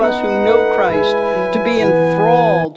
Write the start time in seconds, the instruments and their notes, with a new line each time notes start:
0.00 tuba B3, trombone D#4, horn B4, trumpet F#5
0.44 tuba A3
0.87 tuba G#3, trombone E4, trumpet G#5
1.33 tuba F#3
1.79 tuba E3, trombone B3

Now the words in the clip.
us who know Christ, to be enthralled,